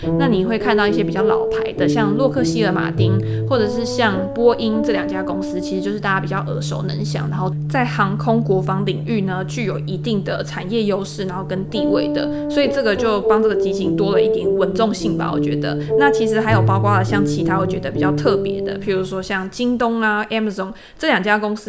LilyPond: \new Staff \with { instrumentName = "tuba" } { \time 4/4 \tempo 4 = 102 e8 fis8 gis8 e8 a4 d4 | e4 a,4 b4 cis'4 | d'2 d2~ | d1~ |
d1 | d'4. cis'8 b8 a8 g8 e8 | a8 g8 fis8 e8 d4 a4 | a,4 d8 e8 fis8 d8 g4 | }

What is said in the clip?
那你会看到一些比较老牌的，像洛克希尔马丁或者是像波音这两家公司，其实就是大家比较耳熟能详，然后在航空国防领域呢具有一定的产业优势，然后跟地位的。所以这个就帮这个基金多了一点稳重性吧，我觉得。那其实还有包括了像其他我觉得比较特别的，譬如说像京东啊、Amazon 这两家公司。